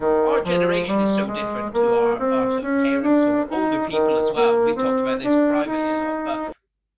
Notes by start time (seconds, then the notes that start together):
0.00 D#3
0.44 F3
0.87 G3
1.27 G#3
1.73 A#3
2.19 C4
2.61 C#4
3.02 D4
3.50 D#4
3.90 D#3
4.35 A#3
4.75 C4
5.23 D4
5.65 D#4